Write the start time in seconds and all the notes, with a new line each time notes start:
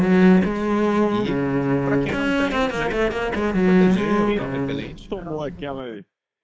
0.00 F#3
0.44 G#3
1.26 C#3
2.12 C#4
2.51 C4
2.70 A#3
2.92 A3
3.11 A#3
3.35 G#3
3.54 F#3
3.96 G#3
4.39 C#3